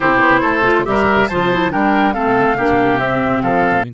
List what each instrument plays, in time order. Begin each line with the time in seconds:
0.00 bassoon C4, clarinet E4, oboe G4, flute C5
0.19 bassoon B3
0.40 bassoon A3, oboe A4
0.63 clarinet F4
0.84 bassoon G3, clarinet G4, oboe A#4, flute E5
1.27 bassoon F3, clarinet F4, oboe C5, flute A5
1.52 clarinet E4
1.70 bassoon G3, clarinet D4, oboe A#4, flute G5
2.12 bassoon A3, clarinet C4, oboe A4, flute F5
2.56 bassoon A#3, clarinet D4, oboe G4
2.98 bassoon C4, clarinet C4, flute E5
3.42 bassoon F3, oboe A4, flute F5